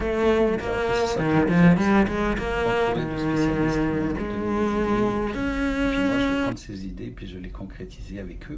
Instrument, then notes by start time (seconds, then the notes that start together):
cello
0.00 A3
0.59 A#3
1.18 D#3
1.49 F3
1.77 G3
2.07 G#3
2.38 A#3
2.96 D#3
4.18 G#3
5.34 C#4